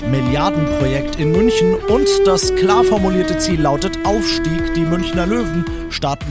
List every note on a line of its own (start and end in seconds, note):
0.00 1.18 D4
1.20 1.79 A4
1.81 2.40 G4
2.41 2.96 F#4
2.96 3.55 D#4
3.56 5.91 E4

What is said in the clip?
Milliardenprojekt in München und das klar formulierte Ziel lautet Aufstieg. Die Münchner Löwen starten